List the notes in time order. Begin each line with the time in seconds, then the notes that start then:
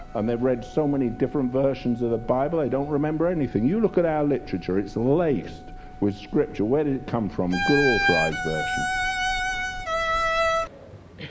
0.00 F#5
7.51 G5
8.31 F#5
9.85 E5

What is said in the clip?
and they've read so many different versions of the Bible, they don't remember anything. You look at our literature, it's laced with scripture. Where did it come from? A good authorized version.